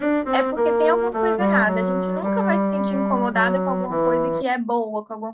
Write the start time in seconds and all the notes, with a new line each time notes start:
0.00 D4
0.25 C4
0.56 A#3
1.13 A3
1.38 G3
1.66 F#3
2.21 G3
3.33 F#3
3.89 E3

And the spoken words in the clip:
é porque tem alguma coisa errada. A gente nunca vai se sentir incomodada com alguma coisa que é boa, com alguma